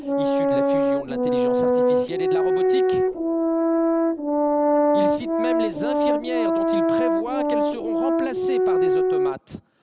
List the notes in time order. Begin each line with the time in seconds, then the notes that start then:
0.00 C#4
1.07 B3
2.09 F#4
3.15 E4
4.17 D4
5.20 E4
5.74 D4
6.21 E4
7.25 D4
7.79 E4
8.30 F#4